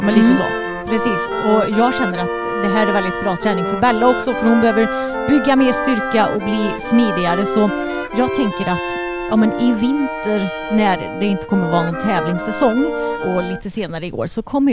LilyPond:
<<
  \new Staff \with { instrumentName = "oboe" } { \time 4/4 \tempo 4 = 141 c''2 d''4 e''4 | f''4 d''2. | e''4 f''4 g''8 f''8 e''4 | f''4 d''4 e''4 g''8 a''8 |
g''4 e''4 f''4 g''4 | a''2 f''4 g''4~ | g''2. f''4 | dis''4 f''2 g''4 | }
  \new Staff \with { instrumentName = "oboe" } { \time 4/4 a'2 ais'2 | c''4 ais'2.~ | ais'4 c''4 g'2 | a'4 g'2 c''4 |
d''4. c''4 b'8 c''4~ | c''2 ais'2~ | ais'2.~ ais'8 gis'8 | g'4 c''4 ais'2 | }
  \new Staff \with { instrumentName = "horn" } { \time 4/4 f'2. g'4 | f'1 | g'4 f'4 d'4 c'4~ | c'4 d'4 c'8 d'8 e'4 |
d'4 g'4 f'4 g'4 | f'2. dis'4~ | dis'2. d'4 | dis'2 d'4 ais4 | }
  \new Staff \with { instrumentName = "bassoon" } { \time 4/4 f8 g8 a8 f8 ais4 a8 g8 | a4 ais2. | a8 g8 a4 b4 c'4 | a4 b4 c'4 a4 |
b4 c'4 d'4 e'4 | f'2 d'4 dis'4~ | dis'4 dis2 ais4 | c'8 ais8 gis4 ais4 dis4 | }
>>